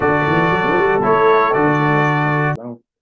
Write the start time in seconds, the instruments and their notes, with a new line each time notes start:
0.00 tuba D3, trombone F#4, horn A4, trumpet D5
0.26 tuba E3
0.50 tuba F#3
0.78 tuba G3
1.02 tuba A3, trombone E4, trumpet C#5
1.53 tuba D3, trombone F#4, trumpet D5